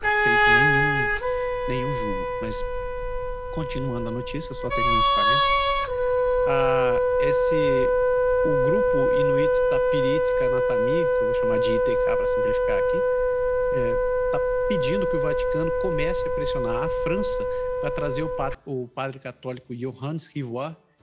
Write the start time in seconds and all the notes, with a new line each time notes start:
0.03 G#4
1.20 B4
4.70 C#5
5.87 B4